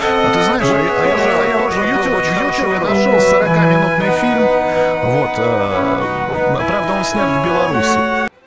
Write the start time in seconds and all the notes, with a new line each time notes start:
0.00 C4 A4 D#5 F#5
0.59 C#4 G#4 C#5 E5
0.87 B3
1.15 A#3 F#4
1.70 B3 B4 D#5
2.85 G3 B3 E5
3.15 F#3
3.44 E3 E4 G#5
3.99 B3 D#4
4.05 F#5
5.72 C#4 E4
6.00 D#4 F#4
6.32 B3 D#4
6.57 E4 G#5
6.84 D#4
7.15 C#4 C#5
7.47 B3
7.70 A3 F#4 F#5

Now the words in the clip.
А ты знаешь, Вот а я- а я, тоже- вот, а я вот тоже в урок. нашел 40-минутный фильм. Вот, э, правда, он снят в Беларуси.